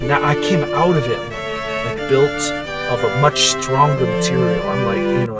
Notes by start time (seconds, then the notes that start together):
0.00 D4 F4 A4 D5
0.66 A#3 D5
1.30 A3 A4 C#5 E5
1.96 D4 D5 F5
2.64 B3 G4 G5
2.96 F5
3.30 C4 C5 E5
3.95 F3 A4 D5
4.61 G3 G4 B4
4.93 F4